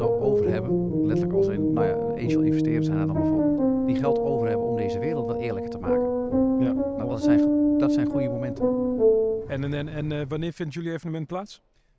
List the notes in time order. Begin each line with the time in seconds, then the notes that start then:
0.00 A#3
0.20 G#3
0.45 F#3
0.67 F3
0.89 D#3
1.11 F3
1.32 G3
1.54 D#3
1.76 A#3
2.23 D#3
3.14 D#4
3.37 D4
3.57 C4
4.03 A#3
5.86 B3
6.31 C4
6.76 C#4
7.21 D4
8.10 C#4
8.60 B3
8.98 A3